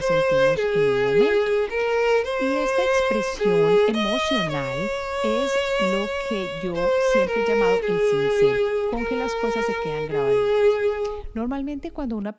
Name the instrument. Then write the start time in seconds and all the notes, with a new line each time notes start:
violin
0.00 C5
0.56 G#4
1.69 A#4
2.24 C5
3.38 G#4
3.94 D#5
4.48 C#5
6.75 C5
7.27 A#4
7.81 G#4
8.96 A#4
10.09 G#4